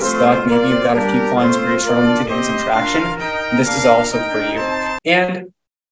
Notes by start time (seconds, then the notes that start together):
0.00 A3 C4 F4 C5
0.46 A#3 D5
0.70 C4
0.92 G3 D4 G4 A#4
1.35 A3 C4 F4 C5
1.81 A#3 D5
2.04 D4
2.27 C4 G4 C5 D#5
2.71 D4 F4 A#4 F5
3.19 D#4 G5
3.64 A#3 D4 F5
4.10 D#4 G5
4.30 D4
4.55 C4 C5 A5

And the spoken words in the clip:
stuck maybe you've got a few clients where you're struggling to gain some traction this is also for you. And